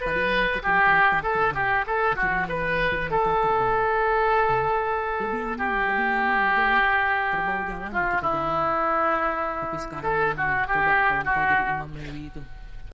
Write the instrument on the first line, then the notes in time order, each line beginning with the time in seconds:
oboe
0.00 B4
0.62 G4
1.22 A4
1.54 G4
1.86 A4
2.15 F#4
2.48 B4
3.10 A4
5.58 G4
7.92 F4
8.21 E4
10.02 A4
10.37 F#4
10.66 G4
11.24 F#4